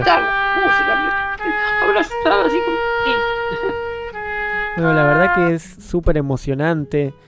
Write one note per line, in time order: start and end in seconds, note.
0.00 1.38 G4
1.38 2.07 G#4
2.09 4.13 A#4
4.13 4.82 G#4
4.82 5.50 F4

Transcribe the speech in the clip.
guitarra, música, abrazada así como... sí. Bueno, la verdad que es súper emocionante